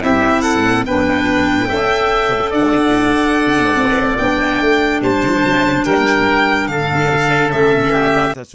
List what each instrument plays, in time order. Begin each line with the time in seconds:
0.00 tuba C4, clarinet E4, oboe G4, violin E5
0.41 oboe A4, violin F#5
0.85 tuba B3, clarinet D4, oboe B4, violin G5
1.68 tuba C#4, clarinet A4, oboe E5
2.50 tuba D4, oboe D5, violin F#5
3.74 tuba C4
4.16 tuba B3, clarinet D4, violin G5
4.60 tuba A3
5.01 tuba G3, oboe C5, violin A5
5.44 tuba F#3
5.84 tuba G3, oboe A#4, violin G5
6.67 tuba D3, oboe A4, violin F5
7.51 tuba A3, clarinet C#4, violin E5
7.92 oboe G4